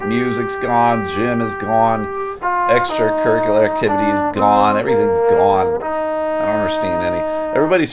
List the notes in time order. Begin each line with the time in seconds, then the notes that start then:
0.00 G4
2.42 F4
2.89 D#4
3.87 D4
4.34 C4
4.83 A#3
5.81 D#4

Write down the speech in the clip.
Music's gone, gym is gone, extracurricular activity is gone, everything's gone. I don't understand any. Everybody's